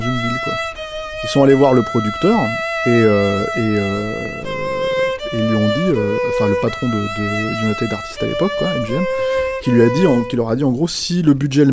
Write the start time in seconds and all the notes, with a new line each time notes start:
0.00 E5
0.75 D#5
1.48 E5
4.44 C5
5.19 D5
5.94 B4
6.66 E5
8.16 D5
8.88 C5
9.63 B4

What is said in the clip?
une ville quoi? Ils sont allés voir le producteur et euh, euh, lui ont dit, enfin le patron de, United Artists à l'époque quoi, MGM, qui lui a dit, qui leur a dit en gros si le budget est le